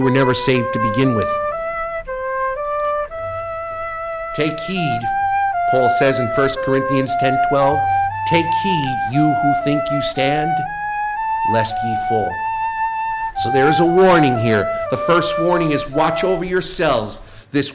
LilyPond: \new Staff \with { instrumentName = "flute" } { \time 4/4 \tempo 4 = 117 b'4 c''4 d''4 e''4 | c''4 d''4 e''2~ | e''4~ e''16 f''8 g''4 f''4 e''16~ | e''8. c''4 f''4 g''4 a''16~ |
a''4~ a''16 g''8 f''4 e''4 fis''16~ | fis''8. gis''4 a''4 fis''4~ fis''16 | a''2 g''4 fis''4 | e''4 d''2 e''4 | }